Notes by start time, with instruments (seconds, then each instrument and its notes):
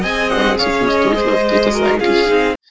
0.00 cello C4, viola G#4, violin D#5 G#5
0.29 violin F#5
0.57 cello C#4, violin C#5 F5
0.86 violin D#5
1.14 cello G#3, violin C5
1.70 viola F#4, violin A#4
1.99 cello C#4, viola F4, violin G#4 F5
2.26 cello C4, viola D#4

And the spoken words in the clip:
Aber wenn man zu Fuß durchläuft, geht das eigentlich.